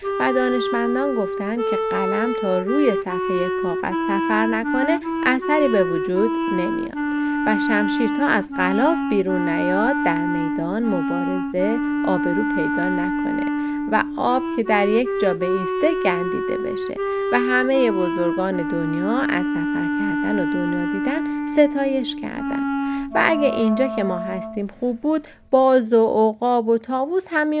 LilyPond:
\new Staff \with { instrumentName = "clarinet" } { \time 4/4 \tempo 4 = 78 g'2 a'4. g'8 | fis'4 e'4 d'8 e'8 fis'4 | e'4 d'2 cis'4 | d'2 cis'4 d'4~ |
d'2~ d'8 e'8 fis'8 g'8 | fis'2 g'4 e'4 | d'1~ | d'4 cis'4 a2 | }